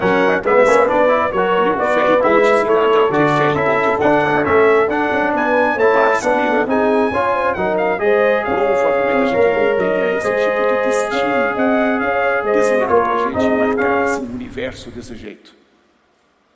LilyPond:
<<
  \new Staff \with { instrumentName = "trumpet" } { \time 4/4 \tempo 4 = 135 fis''4 e''4 d''4 cis''4 | d''4 e''4 cis''4 d''4 | e''4 fis''4 e''4 fis''4 | gis''4 a''4 fis''4 gis''4~ |
gis''4 fis''8 f''8 dis''4 f''4~ | f''2 dis''2~ | dis''4 f''4 fis''4 f''4 | dis''4 cis''4 dis''4 f''4 | }
  \new Staff \with { instrumentName = "horn" } { \time 4/4 ais'4 b'2 ais'4 | b'2 a'2~ | a'1 | b'4 cis''4 b'8 a'8 gis'4 |
cis''8 c''8 ais'4 c''4 cis''4~ | cis''2. c''4~ | c''4 cis''4 dis''4 cis''4 | c''4 ais'4 gis'2 | }
  \new Staff \with { instrumentName = "trombone" } { \time 4/4 cis'4 b8 cis'8 d'8 e'8 fis'4~ | fis'4 e'2 fis'4 | e'4 d'4 cis'4 d'4~ | d'4 e'4 d'4 dis'4 |
f'4 dis'4 gis'2~ | gis'4 ais'2 gis'4~ | gis'1~ | gis'8. fis'16 f'4 dis'4 cis'4 | }
  \new Staff \with { instrumentName = "tuba" } { \time 4/4 fis4 gis8 ais8 b4 fis4 | b4 gis4 a4 d4 | cis'4 d'4 a4 d'8 cis'8 | b4 a4 b4 c'4 |
cis'4 fis4 gis4 cis'4~ | cis'8 c'8 ais8 gis8 fis4 gis4~ | gis4 cis'4 c'4 cis'4 | gis4 ais4 c'4 cis'4 | }
>>